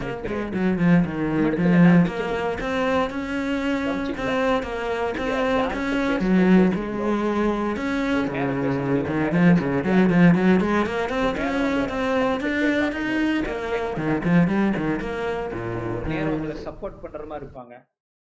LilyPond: \new Staff \with { instrumentName = "cello" } { \time 4/4 \tempo 4 = 116 ais8 gis8 fis8 f8 dis4 f4 | ais4 c'4 cis'2 | c'4 ais4 c'4 cis'4 | fis4 gis2 cis'4 |
cis4. dis8 f8 cis8 fis8 f8 | fis8 gis8 ais8 c'8 cis'4 c'4 | d'4 dis'4 ais4 dis8 f8 | g8 dis8 ais4 ais,4 dis4 | }